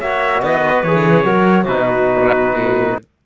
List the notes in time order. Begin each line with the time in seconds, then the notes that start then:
0.00 A#3 F#4 C#5 E5
0.42 B3 B4 D#5
0.82 E3 G#4 C#5
1.24 F#3 F#4 A#4
1.63 B2 D#4 F#4 B4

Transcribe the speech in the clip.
toi on rocki, toi on rappi,